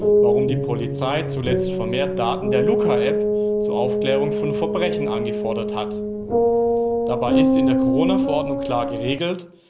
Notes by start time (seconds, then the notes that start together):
0.00 G#3
0.47 C#3
1.46 F#3
2.41 G#3
6.30 A#3
7.27 C4
8.22 C#4